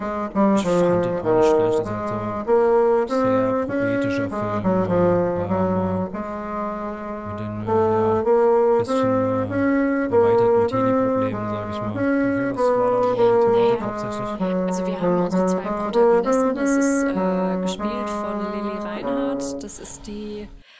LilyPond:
\new Staff \with { instrumentName = "bassoon" } { \time 4/4 \tempo 4 = 98 gis8 g8 f4 dis4 gis4 | ais4 c'4 cis'4 gis8 fis8 | f4 fis4 gis2~ | gis8 a4 ais4 c'4 cis'8~ |
cis'8 ais4 c'4 gis4 cis'8~ | cis'8 b4 ais4 gis4 fis8~ | fis8 f8 fis8 gis8 ais8 c'8 cis'4 | fis4 gis2 cis4 | }